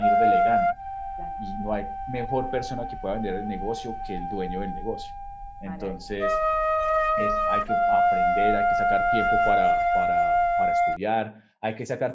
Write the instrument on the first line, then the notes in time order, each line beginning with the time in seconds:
flute
0.00 F5
0.71 G5
6.18 D#5
7.67 F5